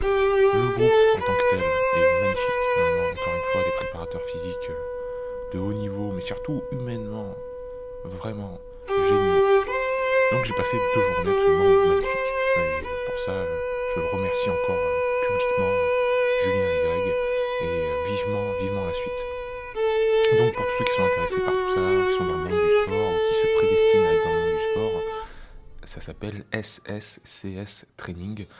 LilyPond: \new Staff \with { instrumentName = "violin" } { \time 4/4 \tempo 4 = 76 g'4 a'8 b'8 c''4 b'4 | c''4 b'2.~ | b'2.~ b'16 g'8.~ | g'16 c''4 b'4 g'4 c''8.~ |
c''16 b'2.~ b'8.~ | b'1~ | b'4 a'4 b'4 fis'4~ | fis'8 gis'8 a'2. | }